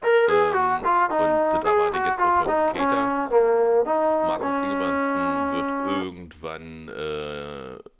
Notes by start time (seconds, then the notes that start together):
0.03 A#4
0.28 G#4
0.53 F#4
0.84 F4
1.10 D#4
1.64 G#4
1.92 F#4
2.18 F4
2.47 D#4
2.77 C#4
3.30 A#3
3.85 D#4
4.42 C#4